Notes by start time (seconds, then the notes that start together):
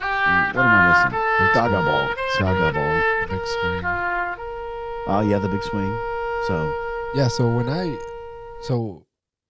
0.00 G4
0.55 F4
1.11 A4
1.63 A#4
2.16 C5
2.45 A#4
2.72 A4
3.28 A#4
3.82 F4
4.37 A#4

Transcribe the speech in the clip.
Uh, what am I missing? big Gaga swing. ball. Swing. Gaga ball. the big swing. Oh yeah, the big swing. So Yeah, so when I so